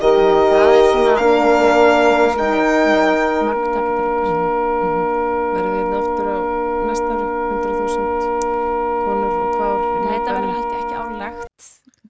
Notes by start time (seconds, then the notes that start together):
0.00 D#3 G4 A#4 D#5
1.16 A#3 D4 F5
2.35 D#4 G5
3.52 A#3 D4 F5